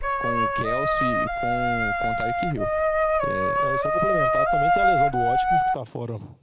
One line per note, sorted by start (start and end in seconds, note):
0.02 0.64 C#5
0.64 1.26 D#5
1.26 2.54 F5
2.57 3.19 D#5
3.19 3.82 C#5
3.82 4.45 D#5
4.45 5.09 F5
5.11 5.74 F#5